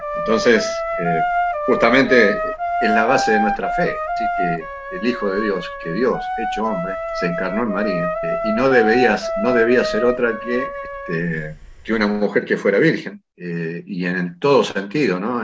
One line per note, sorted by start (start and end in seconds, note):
0.00 0.51 D5
0.54 1.04 E5
1.04 1.53 F5
1.53 2.03 D5
2.05 2.56 D#5
2.57 3.06 F5
3.06 3.57 G5
3.61 3.85 F5
3.85 4.07 D#5
4.07 4.58 F5
4.59 6.11 C#5
6.11 6.62 F#5
6.62 7.64 E5
7.67 8.14 D#5
8.14 8.65 E5
8.67 9.18 F#5
9.20 9.67 E5
9.67 10.18 D#5
10.21 11.23 C#5